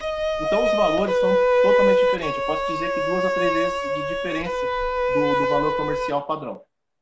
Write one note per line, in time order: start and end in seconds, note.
0.00 1.07 D#5
1.07 2.18 B4
2.21 4.43 C#5
4.45 6.11 B4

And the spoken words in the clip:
Então os valores são totalmente diferentes. Eu posso dizer que duas a três vezes de diferença do, do valor comercial padrão.